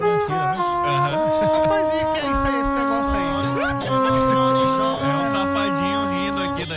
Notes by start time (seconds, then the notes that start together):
0.00 G#4
0.29 F#4
0.57 F4
1.10 D#4
2.20 C#4
3.86 C4
4.97 C#4